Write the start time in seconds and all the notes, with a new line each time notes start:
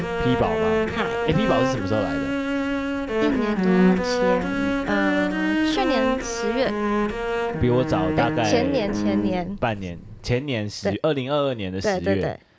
0.00 A#3
0.43 A3
0.89 A#3
1.32 C4
1.78 C#4
3.08 A3
3.35 G#3
3.56 F#3
3.97 B3
4.42 C#4
4.87 D4
5.31 D#4
5.74 C4
6.21 A#3
6.66 G#3
7.10 A#3
7.53 D#3
8.90 G#2